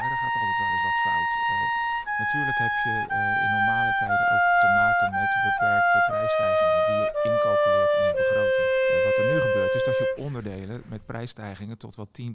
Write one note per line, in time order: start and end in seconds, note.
0.00 2.03 A#5
2.04 3.06 G#5
3.08 4.07 G5
4.07 5.09 F5
5.11 5.58 G5
5.58 6.09 F5
6.09 7.10 D#5
7.13 8.14 D5
8.14 10.17 C5